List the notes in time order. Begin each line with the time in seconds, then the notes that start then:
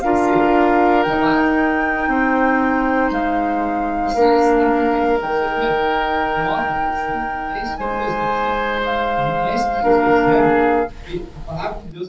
0.00 D4 F4 A#4 F5
1.02 D#4 G5
2.07 C4 C5
3.10 G#3 F5
4.14 A#3 D4 A#4
5.20 D#3 D#4 G5
7.76 G#3 C5 G#5
8.85 F5
9.82 A#3 D4 A#4
10.36 G#4